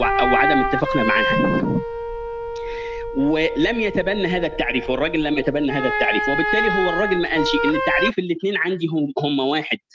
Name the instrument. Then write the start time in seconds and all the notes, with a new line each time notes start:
oboe
0.00 G4
0.84 C5
1.63 A#4
5.67 G#4
7.35 A#4
7.72 C5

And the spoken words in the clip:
أو عدم اتفاقنا معها. ولم يتبنى هذا التعريف والراجل لم يتبنى هذا التعريف وبالتالي هو الراجل ما قالش إن التعريف الاثنين عندي هم, هم واحد